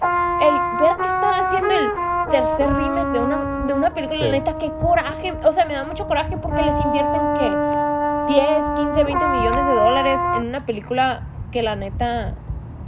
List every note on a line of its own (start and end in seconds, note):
0.02 0.98 F4
0.98 1.62 F#4
1.62 1.94 G#4
1.95 2.28 F4
2.28 2.60 D#4
2.61 3.90 C#4
3.90 6.49 D#4
6.49 9.10 D4
9.12 10.43 F4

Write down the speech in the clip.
El ver que están haciendo el tercer remake de una, de una película, Sí. la neta, qué coraje. O sea, me da mucho coraje porque les invierten que 10, 15, 20 millones de dólares en una película que la neta